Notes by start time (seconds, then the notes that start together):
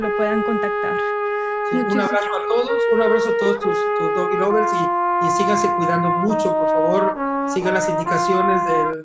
0.01 G#4
2.67 A#4
3.61 G#4
4.49 F4
6.28 D#4
7.15 C#4
7.63 D#4
8.05 F4